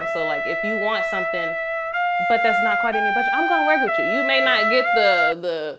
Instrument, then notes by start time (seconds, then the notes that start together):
trumpet
0.00 E5
1.93 F5
2.92 G5
3.87 E5
4.84 F5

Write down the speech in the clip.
Sure. So, like, if you want something, but that's not quite in your budget, I'm gonna work with you. You may not get the the